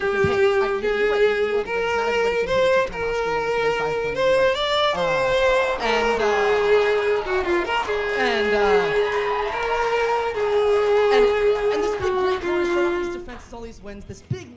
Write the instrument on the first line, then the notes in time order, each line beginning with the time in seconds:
violin
0.00 G4
0.81 G#4
1.65 A#4
2.46 C5
2.92 A#4
4.14 C5
4.55 D5
4.95 C5
5.82 A#4
6.19 G#4
7.25 F#4
7.44 F4
7.65 A#4
7.86 G#4
9.52 A#4
10.34 G#4
11.99 F#4
12.42 F4